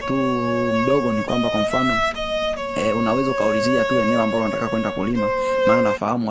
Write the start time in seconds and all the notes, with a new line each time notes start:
0.00 C#5
1.28 D#5
1.70 E5
2.14 D#5
2.56 C#5
5.15 C5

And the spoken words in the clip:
tu mdogo ni kwamba kwa mfano E, unaweza ukaulizia tu eneo ambalo unataka kwenda kulima. Maana nafahamu